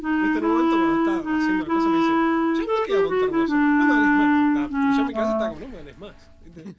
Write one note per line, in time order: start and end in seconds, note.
0.00 0.39 D#4
0.39 1.21 E4
1.21 1.63 D#4
1.66 2.65 E4
2.65 2.86 A4
2.88 3.08 G4
3.08 3.28 F#4
3.29 3.47 E4
3.47 4.68 D4
4.68 5.09 C#4
5.11 5.52 A3